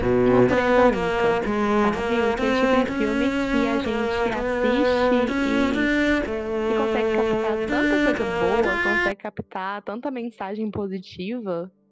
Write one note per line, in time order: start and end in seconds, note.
0.01 0.49 B2
0.49 0.93 B3
0.93 1.41 A#3
1.45 1.93 G#3
1.93 2.38 A#3
2.38 2.86 C4
2.88 3.84 C#4
3.84 4.32 A#3
4.33 5.28 B3
5.28 5.74 C#4
5.74 6.22 D4
6.26 7.68 A3
7.68 8.16 D4
8.17 8.64 A#3
8.64 9.12 F4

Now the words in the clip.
uma pureza única, sabe? Sim. Aquele tipo de filme que a gente assiste e e consegue captar tanta coisa boa, consegue captar tanta mensagem positiva,